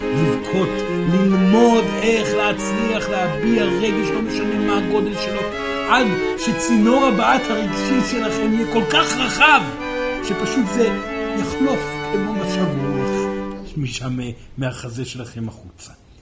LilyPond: <<
  \new Staff \with { instrumentName = "violin" } { \time 4/4 \tempo 4 = 141 gis'4 c''2 d''4 | dis''4 c''4 cis''4 c''4 | ais'2 gis'2 | dis''4 e''4 fis''4 gis''4 |
fis''2 e''2 | fis''2. g''4 | fis''4 e''2 fis''4~ | fis''4 d''4 b'2 | }
  \new Staff \with { instrumentName = "violin" } { \time 4/4 dis'4 gis'4. c''8 ais'4~ | ais'4 gis'4 ais'4 gis'4~ | gis'4 g'4 dis'2 | c''4 cis''4 b'8 a'8 b'4 |
cis''4 d''4 b'4 a'4~ | a'2. b'4 | fis'4 b'4 a'2~ | a'2 g'2 | }
  \new Staff \with { instrumentName = "viola" } { \time 4/4 c'4 dis'4 f'8 gis'8 g'8 f'8 | dis'1 | f'4 dis'8 cis'8 c'2 | gis'2 fis'4 e'4~ |
e'4 d'2 cis'4 | d'1~ | d'2 cis'4 d'4~ | d'1 | }
  \new Staff \with { instrumentName = "cello" } { \time 4/4 gis4. g8 f4 ais8 gis8 | g4 gis4 g4 gis4 | cis4 dis4 gis,2 | gis4 cis'4 dis'4 e'4 |
ais4 b8 a8 g4 a4 | d2 d'8 cis'8 b4 | a4 g4 a4 d4~ | d4 fis4 g2 | }
>>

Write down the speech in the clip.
לבכות, ללמוד איך להצליח להביע רגש, לא משנה מה הגודל שלו, עד שצינור הבעת הרגשי שלכם יהיה כל כך רחב, שפשוט זה יחלוף כמו משב רוח משם מהחזה שלכם החוצה.